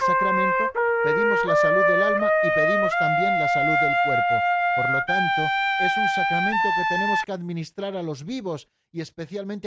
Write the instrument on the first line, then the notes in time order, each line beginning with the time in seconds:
trumpet
0.00 C5
0.75 A#4
1.47 D5
2.19 D#5
2.90 F5
5.07 G5
6.52 A5